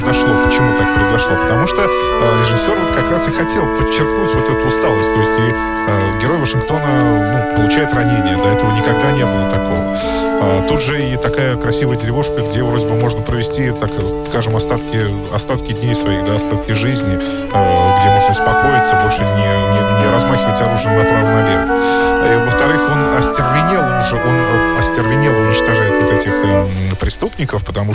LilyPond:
<<
  \new Staff \with { instrumentName = "flute" } { \time 4/4 \tempo 4 = 72 b'4. cis''8 d''4 e''4 | cis''1 | fis''2. e''4~ | e''4 fis''2.~ |
fis''1~ | fis''4 g''4 fis''4 e''4~ | e''2 fis''4 d''4~ | d''2 cis''4 b'8 cis''16 d''16 | }
  \new Staff \with { instrumentName = "oboe" } { \time 4/4 fis'2 b'2 | a'1~ | a'2 b'2 | a'1~ |
a'1~ | a'4 b'4 fis'4 b'4~ | b'4 a'8 g'8 fis'2 | e'8 fis'8 gis'4 a'2 | }
  \new Staff \with { instrumentName = "clarinet" } { \time 4/4 d'4. e'8 fis'4 e'4~ | e'1 | d'1 | cis'4 d'2.~ |
d'1~ | d'1 | cis'8 b8 cis'2 d'8 cis'8 | b4 e'2 fis'8 d'8 | }
  \new Staff \with { instrumentName = "bassoon" } { \time 4/4 b,4 b4. a8 gis4 | a1 | d'4. cis'8 b8 a8 g4 | a4 d2.~ |
d2. d'4 | cis'4 b4 a4 g4~ | g4 a4 ais4 b8 a8 | gis8 fis8 e4 a8 b8 d'8 b8 | }
>>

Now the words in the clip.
дошло, почему так произошло. Потому что э, режиссер вот как раз и хотел подчеркнуть вот эту усталость. То есть и э, герой Вашингтона, ну, получает ранение. До этого никогда не было такого. А, тут же и такая красивая деревушка, где вроде бы можно провести, так скажем, остатки, остатки дней своих, да, остатки жизни, э, где можно успокоиться, больше не, не, не размахивать оружием направо-налево. И, во-вторых, он остервенело уже, он э, остервенело уничтожает вот этих эм, преступников, потому